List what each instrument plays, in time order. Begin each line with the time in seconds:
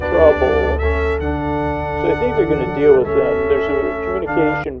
0.00 tuba B3, trombone D4, horn F#4, trumpet D5
0.19 horn G4
0.41 tuba F#3, horn A4
0.78 tuba A3, trombone C#4, trumpet E5
1.19 tuba D3, trombone D4, trumpet F#5
2.40 tuba E3
2.64 tuba F#3
2.81 tuba G3
3.03 tuba A3, trombone C#4, trumpet E5
4.24 tuba D3, trombone D4, trumpet F5
4.46 horn B4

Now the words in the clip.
trouble So I think they're going to deal with them. There's a communication